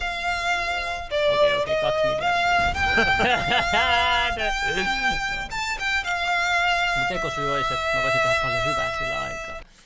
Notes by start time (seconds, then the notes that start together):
0.00 F5
1.10 D5
1.66 D#5
2.20 F5
2.74 G5
3.29 F5
4.38 G5
5.50 A5
5.79 G5
6.04 F5
7.13 E5